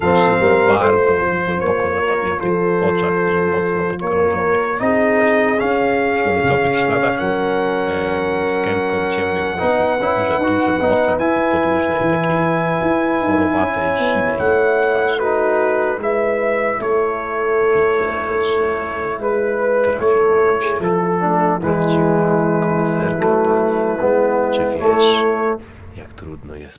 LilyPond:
<<
  \new Staff \with { instrumentName = "trumpet" } { \time 4/4 \tempo 4 = 75 f''4 c''4 cis''4 c''4~ | c''4 cis''4 dis''4 f''4~ | f''4 fis''2.~ | fis''2 gis''2~ |
gis''2 fis''4 b'4 | e''4 cis''2. | b'4 cis''4 a'4 b'4~ | b'2. cis''4 | }
  \new Staff \with { instrumentName = "horn" } { \time 4/4 a'8 ais'8 c''4. ais'8 a'4~ | a'4 ais'4 gis'2~ | gis'4 ais'2. | b'1~ |
b'4 cis''2 fis'4 | b'4 a'2. | b'4 a'8. gis'16 a'8 a8 e'4~ | e'1 | }
  \new Staff \with { instrumentName = "trombone" } { \time 4/4 c'4 f'2.~ | f'2 dis'4 cis'4~ | cis'1 | dis'8 e'8 fis'8 dis'8 e'2~ |
e'2. dis'4 | e'1~ | e'2~ e'8 d'8 gis4~ | gis4 a4 b4 a4 | }
  \new Staff \with { instrumentName = "tuba" } { \time 4/4 f8 g8 a8 f8 ais4 f4~ | f4 ais4 c'4 cis'4 | cis4 fis2. | b8 cis'8 dis'8 b8 e'4 e4 |
e'8 dis'8 cis'8 b8 a2 | gis4 a2. | gis4 a4 f4 e4~ | e4 fis4 gis4 a4 | }
>>